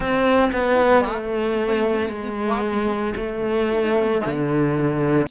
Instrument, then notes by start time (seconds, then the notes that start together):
cello
0.00 C4
0.52 B3
1.05 A3
2.08 G#3
3.16 A3
4.25 D3